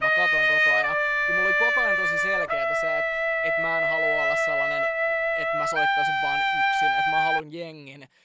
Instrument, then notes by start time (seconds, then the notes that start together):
trumpet
0.01 D#5
0.83 D5
2.48 E5
5.75 G5